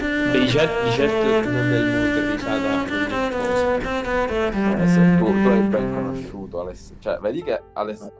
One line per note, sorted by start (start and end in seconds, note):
0.00 0.48 D4
0.51 0.98 A#3
0.98 1.44 A3
1.44 2.39 D4
2.40 2.88 C#4
2.89 3.10 D4
3.10 3.32 C4
3.32 3.79 B3
3.84 4.05 C4
4.05 4.28 B3
4.29 4.52 A3
4.53 4.77 G3
4.77 5.25 F3
5.25 5.72 G3
5.74 6.22 C3